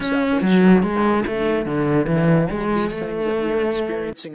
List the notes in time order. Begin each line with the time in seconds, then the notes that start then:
0.00 C#4
0.41 F#3
0.82 G#3
1.26 A3
1.65 D3
2.06 E3
2.50 G#3
2.90 A3